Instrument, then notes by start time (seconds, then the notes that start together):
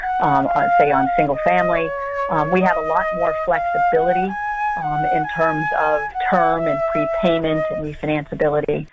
flute
0.00 F#5
0.45 F5
0.84 F#5
1.05 F5
1.32 D#5
1.74 C#5
2.60 D#5
3.51 F5
3.93 F#5
4.27 G#5
4.81 F#5
5.23 G#5
6.12 F#5
6.55 E5
7.42 D#5